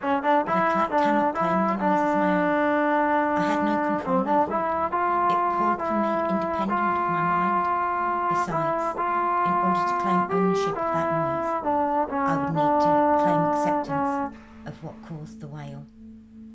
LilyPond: \new Staff \with { instrumentName = "trombone" } { \time 4/4 \tempo 4 = 134 cis'8 d'8 e'4 d'4 e'4 | d'1~ | d'4 c'8 d'8 e'4 f'4~ | f'4 e'2 f'4~ |
f'2. e'4 | f'2. g'4 | e'2 d'4 cis'4 | d'2. cis'4 | }